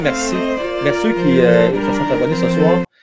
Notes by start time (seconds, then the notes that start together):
0.00 A3 C4 C5 F5
0.31 D#5
0.56 F4 D5
0.62 A#3
0.87 A#4
1.16 F3 C5
1.45 A4
1.60 D#4
1.69 G3 D4 A#4
2.01 D#3
2.29 F3 C4 C5
2.54 A4